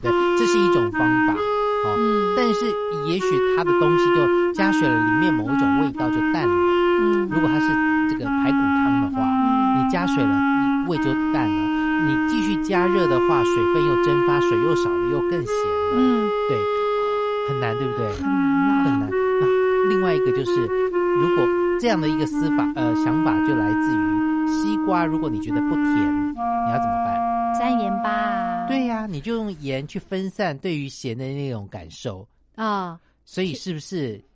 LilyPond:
\new Staff \with { instrumentName = "clarinet" } { \time 4/4 \tempo 4 = 66 f'4 dis'8 gis'2 fis'8 | f'4 dis'4 cis'8 dis'8 f'4 | dis'4 cis'4 c'4 cis'4 | dis'2 f'2~ |
f'4 gis'2. | cis'4 fis'4. f'16 fis'16 f'4 | dis'8 d'8 dis'2. | d'4 ais2. | }